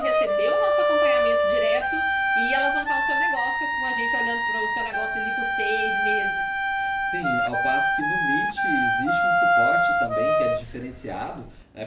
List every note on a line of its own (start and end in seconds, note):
0.00 0.25 D#5
0.25 1.80 D5
1.80 2.84 G5
2.84 3.35 A5
3.35 4.90 A#5
4.91 7.22 G5
7.22 7.48 F5
7.51 8.00 G5
8.00 8.51 G#5
8.55 9.05 G5
9.05 10.08 F5
10.08 10.59 D#5